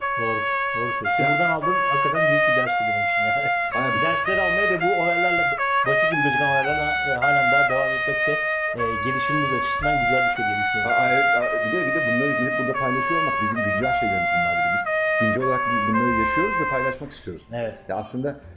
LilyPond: \new Staff \with { instrumentName = "trumpet" } { \time 4/4 \tempo 4 = 113 cis''2 f''4 cis''4 | dis''4 f''2 cis''4 | dis''4 f''4. cis''8 dis''8 gis''8~ | gis''8 fis''4 f''4 dis''4.~ |
dis''8 cis''2 f''4 fis''8~ | fis''8 f''4 dis''2~ dis''8 | cis''4. dis''8 f''2 | dis''4 cis''4 c''2 | }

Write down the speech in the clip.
Doğru. Doğru söylüyorsun. İşte Ya- buradan aldığım hakikaten büyük bir dersti benim için yani. Hayır, Dersleri almaya da bu olaylarla basit gibi gözüken olaylarla e, halen daha devam etmek de e, gelişimimiz açısından güzel bir şey diye düşünüyorum. Evet, aa, Bir de bir de bunları gidip burada paylaşıyor olmak bizim güncel şeylerimiz bunlar bir de. Biz güncel olarak bun- bunları yaşıyoruz ve paylaşmak istiyoruz. Evet. Ya aslında